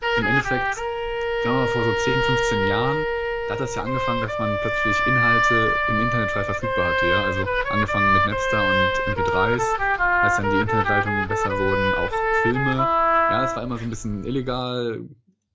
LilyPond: \new Staff \with { instrumentName = "oboe" } { \time 4/4 \tempo 4 = 141 ais'8 gis'8 g'8. ais'2~ ais'16~ | ais'1~ | ais'4 c''4 d''2~ | d''2.~ d''8 c''8~ |
c''4. b'8 cis''8 d''4 c''8~ | c''4. ais'4 a'8 g'8 f'8~ | f'8 ais'8 a'8 g'8 gis'8 a'8 b'4~ | b'8 a'4 gis'8 e'2 | }